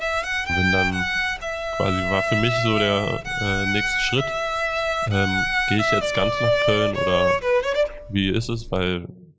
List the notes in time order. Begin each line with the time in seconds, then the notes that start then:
0.00 E5
0.23 F#5
0.46 G5
0.92 F#5
1.41 E5
3.24 F#5
4.17 E5
5.10 F#5
5.78 E5
6.00 D5
6.94 C#5
7.41 B4
7.63 C#5
7.75 D5